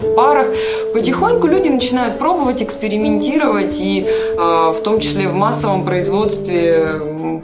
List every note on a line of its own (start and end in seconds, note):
0.00 1.00 A3
1.00 1.50 F3
1.51 1.98 B3
1.98 2.98 C#4
3.00 4.00 D4
4.01 4.96 A3
4.96 5.96 D3
6.00 7.00 G3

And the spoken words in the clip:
в барах, потихоньку люди начинают пробовать, экспериментировать, и э, в том числе в массовом производстве